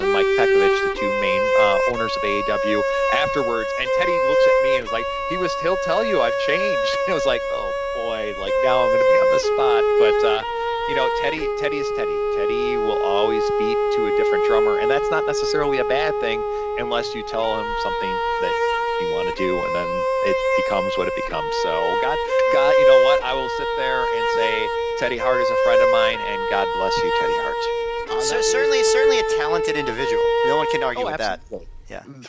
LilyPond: \new Staff \with { instrumentName = "violin" } { \time 4/4 \tempo 4 = 62 g'4 c''4 cis''2 | c''4 cis''2.~ | cis''8. c''4 gis'4 ais'4 gis'16~ | gis'1~ |
gis'2 ais'2 | c''2 ais'4 c''4 | ais'2 c''4 ais'4~ | ais'4 a'2 ais'4 | }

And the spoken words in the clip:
and Mike Pekovich, the two main uh, owners of AAW, afterwards. And Teddy looks at me and was like, he was, he'll tell you I've changed. And I was like, oh boy, like now I'm going to be on the spot. But, uh, you know, Teddy, Teddy is Teddy. Teddy will always beat to a different drummer. And that's not necessarily a bad thing unless you tell him something that you want to do and then it becomes what it becomes. So god god you know what? I will sit there and say teddy hart is a friend of mine and god bless you teddy hart. Uh, so that was- certainly, certainly a talented individual. No one can argue oh with that. Absolutely Yeah.